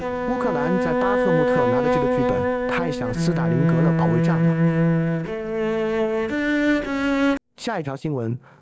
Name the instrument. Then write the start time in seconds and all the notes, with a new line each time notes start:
cello
0.00 B3
3.14 E3
5.26 A3
6.29 D4
6.85 C#4